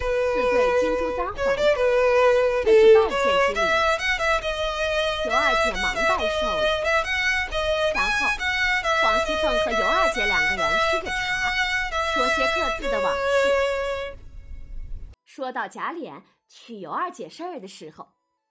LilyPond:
\new Staff \with { instrumentName = "violin" } { \time 4/4 \tempo 4 = 136 b'2. cis''8 d''8 | b'2 a'4 cis''4 | e''4 fis''8 e''8 dis''2 | e''4 fis''8 e''8 dis''4. e''8 |
fis''4 dis''4 gis''4 fis''4 | e''4 dis''4 e''4 fis''4 | e''4 fis''2 e''4~ | e''4 cis''2. | }